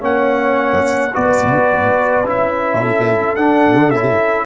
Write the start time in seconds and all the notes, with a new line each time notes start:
0.00 A#3 C#4 C#5 F#5
1.13 B3 F#4 B4 D5
2.24 C#4 E4 E5
2.80 A4
3.35 D4 F#5
3.90 C#4 E4 E5